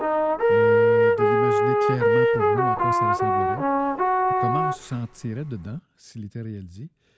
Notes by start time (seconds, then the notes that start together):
0.00 D#4
0.39 A#4
1.17 G#4
2.00 A#4
2.39 G#4
2.57 F#4
2.79 F4
3.19 F#4
3.58 C#4
3.98 F#4